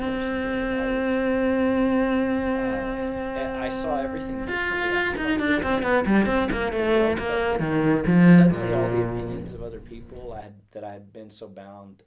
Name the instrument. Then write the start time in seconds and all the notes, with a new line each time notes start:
cello
0.00 C4
4.47 F4
5.17 D#4
5.39 D4
5.63 C4
5.82 B3
6.06 G3
6.26 C4
6.51 A#3
6.72 A3
7.18 A#3
7.59 D#3
8.06 F3
8.51 A#2